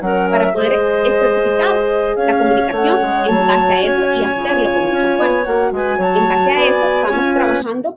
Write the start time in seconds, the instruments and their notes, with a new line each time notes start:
0.00 bassoon F#3, horn C#4, clarinet A#4, flute F#5
0.30 flute E5
0.54 bassoon G#3, horn G#4, clarinet C5, flute D#5
2.16 bassoon C#4, clarinet C#5, flute F5
2.71 bassoon A3, horn C#4, flute F#5
3.01 bassoon G#3
3.26 bassoon F#3, horn F#4, flute A5
3.81 bassoon C#4, flute G#5
4.35 bassoon C#3, horn F4
4.91 bassoon C#4
5.18 bassoon B3
5.44 bassoon A#3, horn F#4, flute F#5
5.71 bassoon G#3, clarinet B4, flute G#5
5.98 bassoon F#3, clarinet C#5, flute A5
6.54 bassoon B3, clarinet D5, flute G#5
7.06 bassoon C#4, horn F4, clarinet C#5
7.35 clarinet B4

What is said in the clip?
para poder estratificar la comunicación en base a eso y hacerlo con mucha fuerza. En base a eso, vamos trabajando